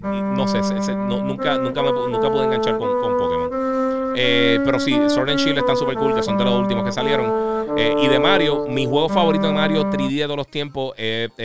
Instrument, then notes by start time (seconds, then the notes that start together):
bassoon
0.02 G3
1.37 C4
1.76 B3
2.10 A3
2.80 B3
3.49 C4
4.20 C#4
4.89 D4
5.25 C#4
5.56 B3
5.93 A3
6.25 G3
6.96 A3
7.65 D3
9.07 G3